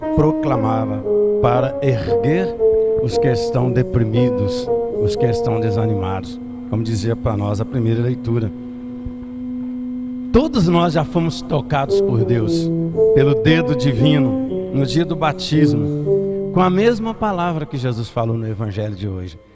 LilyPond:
\new Staff \with { instrumentName = "tuba" } { \time 4/4 \tempo 4 = 116 dis'4 c'4 gis4 cis'4 | ais4 a4 ais4 fis4 | b4 ais8 gis8 ais2 | b1~ |
b1~ | b2. g8 fis8 | e4 a4 b4 c'4 | fis2 d4 g4 | }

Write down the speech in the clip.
proclamá-la para erguer os que estão deprimidos, os que estão desanimados, como dizia para nós a primeira leitura. Todos nós já fomos tocados por Deus, pelo dedo divino no dia do batismo, com a mesma palavra que Jesus falou no evangelho de hoje,